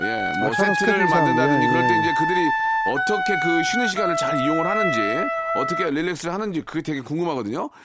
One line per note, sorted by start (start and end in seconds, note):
0.00 0.49 F#5
0.51 0.99 G#5
0.99 2.95 A5
2.95 3.93 F#5
3.95 5.92 E5